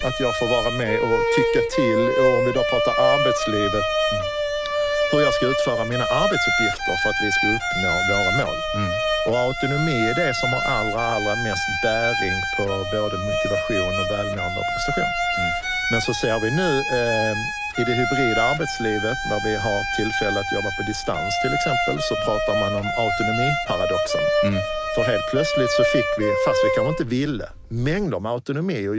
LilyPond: \new Staff \with { instrumentName = "violin" } { \time 4/4 \tempo 4 = 71 dis''4 ais'4 c''4 d''4 | dis''4 d''2 dis''8 f''8 | g''4 f''4 dis''4 f''4~ | f''4 g''2 dis''4~ |
dis''4 f''4. fis''8 gis''4~ | gis''4 f''4 g''2~ | g''4 f''4 dis''4 f''4 | dis''8 d''8 dis''4 d''4 c''4 | }